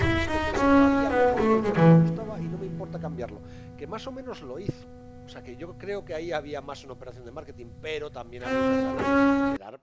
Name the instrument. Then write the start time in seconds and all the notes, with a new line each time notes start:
double bass
0.01 E4
0.27 D#4
0.56 C#4
1.09 B3
1.38 A3
1.63 G#3
1.76 E3
2.17 B3
8.44 C4
9.01 C#4